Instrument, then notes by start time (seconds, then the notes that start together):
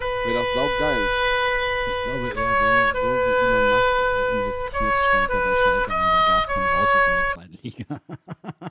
oboe
0.00 B4
2.35 C#5
2.94 B4
4.72 C#5
5.29 B4
5.89 D#5
6.47 C#5